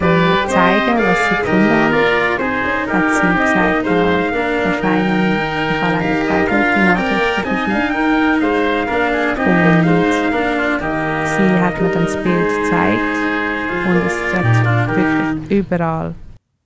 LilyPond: <<
  \new Staff \with { instrumentName = "trumpet" } { \time 4/4 \tempo 4 = 125 d''4 dis''4 f''4 dis''4 | d''4 c''4 ais'4 dis''4 | f''2 g''2~ | g''8 f''8 dis''8 f''4 g''4 gis''8~ |
gis''8 g''4 f''2 dis''8~ | dis''8 f''2 dis''4.~ | dis''4. c''2~ c''8~ | c''4 d''2 ais'4 | }
  \new Staff \with { instrumentName = "oboe" } { \time 4/4 b'4 c''4 d''4 ais'4~ | ais'4 gis'4 g'2 | c''4 ais'2.~ | ais'2~ ais'8 d''4 dis''8 |
f''8 ais'4 c''4 ais'8 gis'8 g'8~ | g'8 c''4 ais'8 f'8 g'4.~ | g'8 ais'4 gis'2~ gis'8~ | gis'2 g'8 f'8 g'4 | }
  \new Staff \with { instrumentName = "cello" } { \time 4/4 g'2 gis'4 g'4 | f'4 dis'2.~ | dis'4 d'4 dis'2~ | dis'8 g'4 f'4 ais'4 dis'8~ |
dis'2~ dis'8 d'4 dis'8~ | dis'4. d'4 ais4.~ | ais8 dis'2.~ dis'8~ | dis'8 f'4. dis'8 d'8 dis'4 | }
  \new Staff \with { instrumentName = "tuba" } { \time 4/4 g4 c'4 ais8 gis8 dis4 | ais4 c'8 cis'8 dis'8 d'8 c'8 ais8 | gis4 ais4 dis2~ | dis8 dis'4 d'4 c'8 ais8 c'8 |
d'8 dis'4 gis4 ais4 c'8 | ais8 gis4 ais4 dis4.~ | dis8 g4 gis2~ gis8~ | gis8 f8 ais4 ais,4 dis4 | }
>>